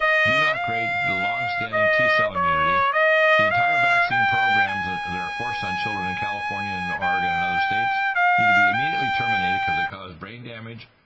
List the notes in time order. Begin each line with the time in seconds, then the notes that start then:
0.00 D#5
0.53 F5
1.71 D#5
2.34 C#5
2.93 D#5
3.50 F5
4.10 G5
4.67 G#5
7.00 G5
8.15 F5
8.73 G5